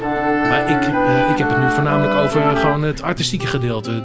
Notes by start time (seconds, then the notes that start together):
0.00 D3 D4 A4 F#5
0.49 D4
0.69 C#4
0.91 B3 B4 G5
1.37 A3 F#4 F#5
1.86 G3 B4 E5
2.28 A3 C#4 A4
2.54 G4